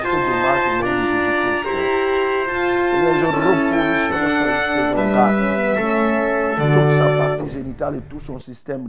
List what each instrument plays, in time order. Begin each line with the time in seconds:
0.00 double bass F4, horn F4, trumpet C5, violin A5
0.18 double bass D#4
0.81 double bass D4, trumpet D5, violin A#5
1.65 double bass E4, horn G4, trumpet C5
2.46 horn F4, double bass F4, violin A5
3.28 double bass C#4, horn E4, trumpet A4
3.72 violin G5
4.11 horn D4, double bass D4, violin F#5
4.93 double bass G3, trumpet B4, violin E5
5.36 horn C#4
5.57 horn B3
5.75 double bass A3, horn C#4, trumpet A4
6.58 double bass D3, horn F#4, violin D5